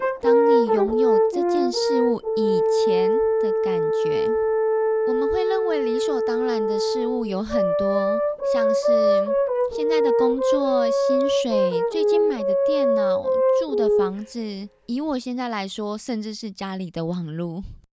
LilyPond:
\new Staff \with { instrumentName = "horn" } { \time 4/4 \tempo 4 = 136 c''8 ais'4 a'16 g'16 a'4 f'4 | ais'4 a'2.~ | a'1~ | a'1~ |
a'4 d''2 cis''4 | d''4 cis''8 b'8 ais'4. c''8 | cis''2 c''8 ais'8 gis'4 | cis''2 c''4 gis'4 | }